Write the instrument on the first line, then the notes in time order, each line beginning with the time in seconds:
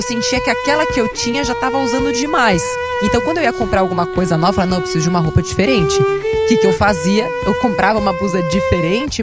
violin
0.00 B4
1.15 A#4
2.24 B4
3.40 F#4
5.63 G4
6.22 A4
6.80 B4
7.95 C5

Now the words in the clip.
sentia que aquela que eu tinha já estava usando demais. Então, quando eu ia comprar alguma coisa nova, eu falava, não, eu preciso de uma roupa diferente. O que, que eu fazia? Eu comprava uma blusa diferente,